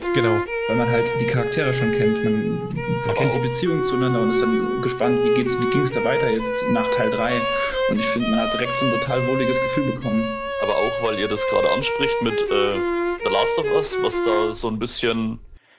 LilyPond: \new Staff \with { instrumentName = "violin" } { \time 4/4 \tempo 4 = 132 f'4 ais'2 gis'4~ | gis'2 ais'2 | fis'2. gis'4 | fis'4 ais'4 b'2 |
cis''4 c''8 cis''8 dis''4 cis''4 | c''2 cis''2~ | cis''4 c''4 ais'4 gis'8 fis'8 | f'4 ais'4 gis'8 fis'8 f'4 | }